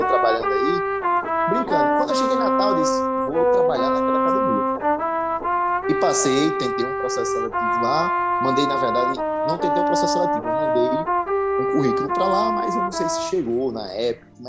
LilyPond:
\new Staff \with { instrumentName = "trombone" } { \time 4/4 \tempo 4 = 144 fis'4 g'4. f'8 e'4 | d'4 c'2. | b4 c'2~ c'8 d'8 | e'4 f'4 g'2~ |
g'2 f'2~ | f'2 dis'4 d'4~ | d'4 dis'4. f'8 g'4~ | g'4 f'2 e'4 | }